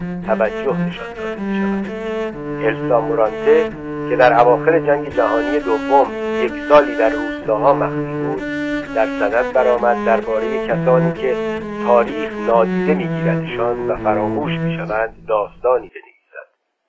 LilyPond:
\new Staff \with { instrumentName = "cello" } { \time 4/4 \tempo 4 = 129 f8 g8 a8 f8 ais8 a8 g4 | a4 d2 a4 | d2. d'4 | cis'4 a4 d'2 |
d2 d'4 cis'4 | b8 a8 gis4 a4 e4 | a4 gis4 a8 gis8 fis4 | e4 b,4 a,4 e4 | }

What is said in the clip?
توجه نشان داده می شود السا مورانته که در اواخر جنگ جهانی دوم یک سالی در روستاها مخفی بود در سند برآمد درباره کسانی که تاریخ نادیده میگیردشان و فراموش می‌شوند داستانی بنویسد.